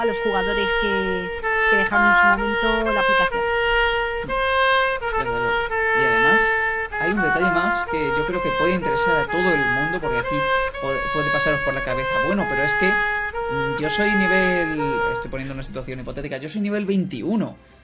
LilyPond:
\new Staff \with { instrumentName = "oboe" } { \time 4/4 \tempo 4 = 126 ais'2. a'4 | f'4 ais'4 c''4 ais'4~ | ais'4 c''4. ais'16 a'16 ais'4 | a'2~ a'8 gis'8 fis'8 f'8~ |
f'8 ais'4 c''4 ais'4 gis'8~ | gis'4 ais'8 c''4 cis''4.~ | cis''4 c''4 gis'2 | ais'4 gis'2 ais'4 | }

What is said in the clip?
a los jugadores que, que dejaron en su momento la aplicación. Hmm. Desde luego. Y además, hay un detalle más que yo creo que puede interesar a todo el mundo, porque aquí puede pasaros por la cabeza, bueno, pero es que mm, yo soy nivel, estoy poniendo una situación hipotética, yo soy nivel 21